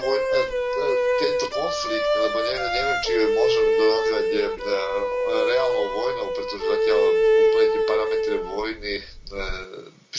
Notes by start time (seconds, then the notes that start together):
0.00 C5
0.49 B4
1.51 D5
2.56 F5
3.05 A4
4.58 B4
6.58 A4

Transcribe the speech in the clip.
vojna, e, e, tento konflikt, lebo ne, neviem, či môžem nazývať e, reálnou vojnou, pretože zatiaľ úplne tie parametre vojny by